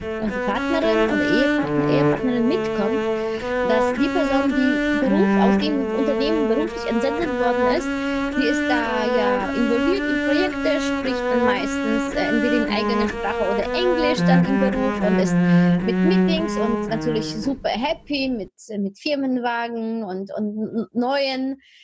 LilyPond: \new Staff \with { instrumentName = "cello" } { \time 4/4 \tempo 4 = 110 a8 b8 cis'8 a8 d'4 d4 | a2~ a16 b4 cis'8.~ | cis'16 d'4 g4 a4.~ a16~ | a16 ais4 b4 cis'4 d'8.~ |
d'16 b4 cis'4 d'4 cis'8.~ | cis'16 b4 cis'4 d'4 gis8. | ais4 b4 f8 g8 gis8 fis8 | f4 fis4 gis4 dis4 | }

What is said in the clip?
oder Partnerin oder Ehepartner, Ehepartnerin mitkommt, dass die Person, die Beruf aus dem Unternehmen beruflich entsendet worden ist, die ist da ja involviert in Projekte, spricht dann meistens äh, entweder in eigener Sprache oder Englisch dann im Beruf und ist mit Meetings und natürlich super happy mit, mit Firmenwagen und, und neuen